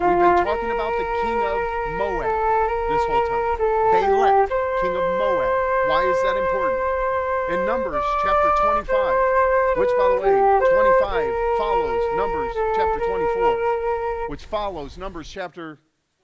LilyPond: \new Staff \with { instrumentName = "flute" } { \time 4/4 \tempo 4 = 134 f'4 ais'2.~ | ais'4 a'4 ais'2 | a'4 g'4 c''2~ | c''1~ |
c''4.~ c''16 d''2 c''16~ | c''4.~ c''16 b'4 g'4 c''16~ | c''8. ais'2.~ ais'16 | a'4 ais'2. | }